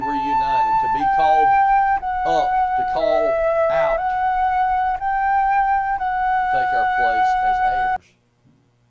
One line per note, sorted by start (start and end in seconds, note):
0.00 0.99 A5
0.99 1.99 G5
1.99 2.99 F#5
2.99 3.97 E5
3.97 4.97 F#5
4.99 5.98 G5
5.98 7.96 F#5